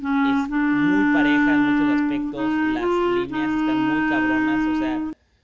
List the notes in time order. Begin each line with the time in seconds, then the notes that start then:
0.00 C#4
0.48 D4
2.34 D#4
2.78 F4
3.29 D#4